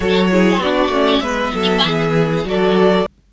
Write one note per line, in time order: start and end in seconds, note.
0.00 0.58 F#3
0.00 0.30 F#4
0.00 0.30 A4
0.00 0.60 C#5
0.30 0.61 E4
0.30 0.62 G#4
0.58 0.88 B3
0.58 0.91 D4
0.58 1.22 F#4
0.58 1.20 D5
0.89 1.19 A3
0.89 1.22 C#4
1.20 1.51 G#3
1.20 2.45 B3
1.20 1.53 B4
1.20 2.42 E5
1.53 1.83 F#3
1.53 1.84 A4
1.83 2.44 E3
1.83 2.47 G#4
2.44 3.05 F#3
2.44 3.06 F#4
2.44 3.06 A4
2.44 3.06 D5